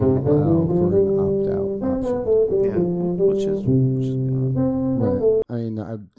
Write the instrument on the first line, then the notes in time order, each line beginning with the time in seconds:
tuba
0.00 C3
0.25 D3
0.44 E3
0.68 F3
0.90 G3
1.81 C4
2.02 B3
2.25 A3
2.49 G3
2.75 F3
3.17 G3
3.66 C3
4.55 C4
5.00 B3
5.19 A3